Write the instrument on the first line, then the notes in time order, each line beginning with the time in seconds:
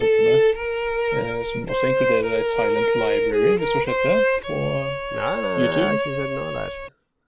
violin
0.00 A4
0.55 A#4
1.68 C5
2.22 A#4
3.32 G#4
3.58 A#4
3.85 C5
4.43 C#5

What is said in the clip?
holder på med. Eh, som også inkluderer det Silent Library, hvis du har sett det på nei, nei, nei, jeg har ikke sett noe der